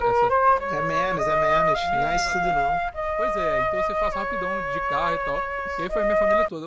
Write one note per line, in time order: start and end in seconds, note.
0.00 0.29 A#4
0.29 0.59 C5
0.59 1.18 C#5
1.18 1.74 D#5
1.74 2.91 F5
2.94 4.11 D#5
4.11 5.88 C#5
5.89 6.47 D#5